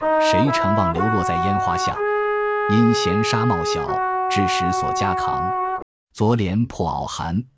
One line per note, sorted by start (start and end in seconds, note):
0.00 0.47 D#4
0.47 0.95 E4
0.97 1.94 F#4
1.95 3.87 G#4
3.87 5.81 F#4